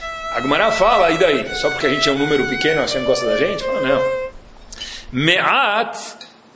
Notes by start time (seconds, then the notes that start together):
0.00 E5
1.46 F#5
1.80 E5
2.16 F#5
2.89 D5
3.59 C5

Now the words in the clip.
A fala, e daí? Só porque a gente é um número pequeno, a Hashem gosta da gente? Fala, não. Me'at